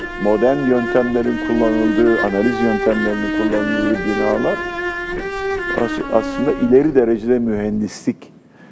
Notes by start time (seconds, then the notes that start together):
0.00 F4
1.24 D#4
2.06 F4
2.28 G4
2.92 F4
3.09 D#4
3.55 D4
3.94 G4
4.34 F4
5.19 G4
5.58 F4
5.80 D#4
6.00 C#4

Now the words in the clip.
modern yöntemlerin kullanıldığı, analiz yöntemlerinin kullanıldığı binalar as- aslında ileri derecede mühendislik